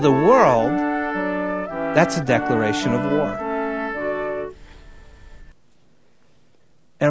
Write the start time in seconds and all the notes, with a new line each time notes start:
0.00 A3 E4 C#5 A5
0.55 D4 A4 F#5
1.13 F#3 D5
1.66 E3 C#4 G4 E5
2.23 D3 D4 F#4 F#5
2.79 G3 B4 E5
3.37 A3 C#4 A4
3.93 D3 F#4 D5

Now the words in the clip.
the world, that's a declaration of war. And